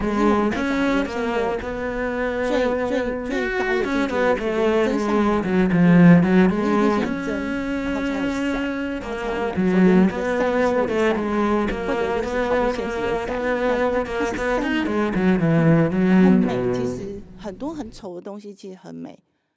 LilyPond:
\new Staff \with { instrumentName = "cello" } { \time 4/4 \tempo 4 = 113 gis4 cis'4 ais4 b4~ | b2~ b16 fis'4 cis'8 b16~ | b16 a4 gis4 fis8 f4 fis16~ | fis16 gis4 cis'2~ cis'8.~ |
cis'4 ais4 fis4 b4~ | b8 a8 gis4 ais4 b4 | ais4 b4. ais8 b8 dis'8 | gis8 fis8 e4 fis4 b,4 | }